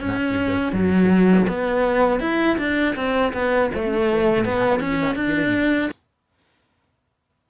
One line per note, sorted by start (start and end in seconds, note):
0.00 0.72 C#4
0.72 1.46 F#3
1.48 2.20 B3
2.20 2.57 E4
2.58 2.95 D4
2.95 3.32 C4
3.33 3.70 B3
3.74 4.44 A3
4.44 4.79 B3
4.79 5.15 C#4
5.15 5.89 D4